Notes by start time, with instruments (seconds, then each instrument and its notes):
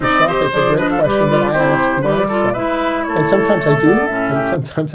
0.00 bassoon C4, clarinet D#4, oboe D5, flute D#5
0.27 clarinet G4, oboe C5
0.52 bassoon F3, clarinet G#4, flute D5
0.76 clarinet D4, oboe B4, flute D#5
0.90 oboe A4, flute F5
1.02 bassoon G3, clarinet G4, oboe B4, flute D5
1.27 clarinet F4
1.51 bassoon C3, clarinet E4, oboe G4, flute C5
2.01 bassoon G3, clarinet G4, oboe B4, flute D5
2.27 clarinet F4, oboe A4
2.52 bassoon G#3, clarinet E4, oboe B4, flute E5
3.03 bassoon A3, oboe A4, flute C#5
3.55 clarinet A3
3.83 clarinet B3, flute D5
4.06 bassoon A2, clarinet C#4, flute E5
4.34 oboe G4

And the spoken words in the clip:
yourself. It's a great question that I ask myself. And sometimes I do, and sometimes